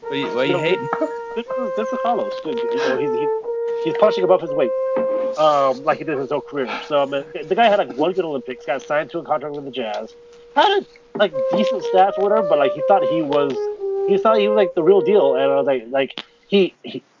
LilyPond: \new Staff \with { instrumentName = "horn" } { \time 4/4 \tempo 4 = 122 ais'2. c''4~ | c''4 ais'4 a'4 ais'4~ | ais'4 c''2 ais'4~ | ais'1~ |
ais'1~ | ais'2. c''4 | ais'8 dis''8 d''4 c''4 ais'8 gis'8 | g'4 c''4 ais'2 | }